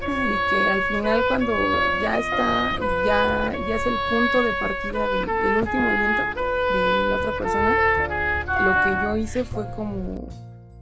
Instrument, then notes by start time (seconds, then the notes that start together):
oboe
0.00 C#5
1.03 B4
1.39 C#5
2.11 D#5
2.80 B4
3.52 C#5
4.93 B4
5.26 A4
5.65 G#4
6.36 B4
7.43 A4
8.09 G#4
8.46 F#4